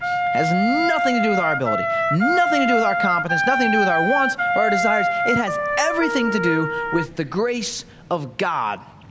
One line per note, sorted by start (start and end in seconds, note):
0.00 1.64 F5
1.64 2.19 E5
2.19 3.28 F5
3.28 4.37 G5
4.37 5.45 F5
5.45 6.00 D5
6.00 7.09 A#4